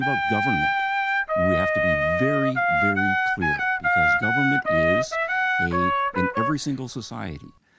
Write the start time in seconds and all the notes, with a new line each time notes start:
0.00 G5
1.28 D#5
2.55 F5
2.95 F#5
3.40 G#5
3.58 F#5
3.83 F5
4.21 F#5
4.64 D#5
5.11 E5
5.28 F#5
5.71 C#5
6.14 B4
6.34 C#5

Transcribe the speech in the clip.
about government, we have to be very, very clear because government is a, in every single society,